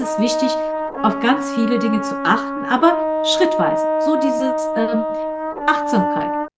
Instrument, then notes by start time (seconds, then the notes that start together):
trombone
0.00 D#4
0.94 C#4
2.79 D#4
5.57 D4